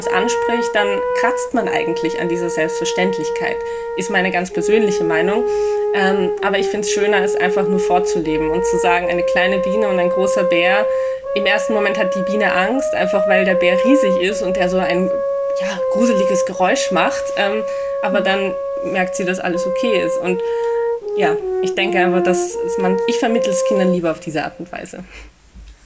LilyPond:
\new Staff \with { instrumentName = "horn" } { \time 4/4 \tempo 4 = 80 ais'4 b'4 ais'2~ | ais'2 gis'2~ | gis'8 g'8 gis'2 ais'4 | c''2. cis''4~ |
cis''4 dis''4 c''4 cis''4~ | cis''4 c''4 cis''2~ | cis''2 c''4 ais'4 | gis'8 fis'8 f'4 ais'4 c''4 | }